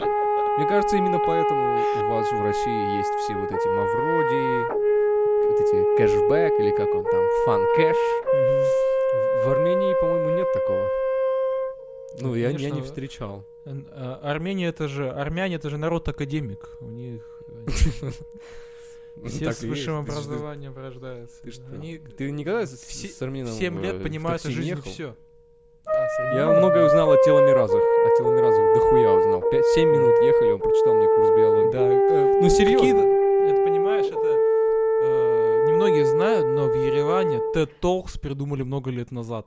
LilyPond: \new Staff \with { instrumentName = "horn" } { \time 4/4 \tempo 4 = 51 gis'2. ais'4 | gis'2 ais'4 c''4~ | c''2 ais'2~ | ais'1~ |
ais'1~ | ais'2 dis''8 d''8 c''8 ais'8 | a'4 ais'4 a'4 g'4~ | g'4 a'2. | }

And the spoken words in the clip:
Мне кажется, именно поэтому у вас в России есть все вот эти Мавроди, вот эти кэшбэк, или как он там, fan-cash. В в Армении, по-моему, нет такого. Ну, Ну, я, я не конечно. встречал. А, Армения это же, армяне это же народ академик. У них все с высшим образованием рождаются. Ты, никогда с, армянином в 7 э, лет в понимают о такси не жизни ехал? все. А, Я многое да. узнал о теломеразах. О теломеразах дохуя узнал. 7 минут ехали, он прочитал мне курс биологии. Да. э, Ну, серьезно. какие-то- Это, понимаешь, это... э, немногие знают, но в Ереване TED Talks придумали много лет назад.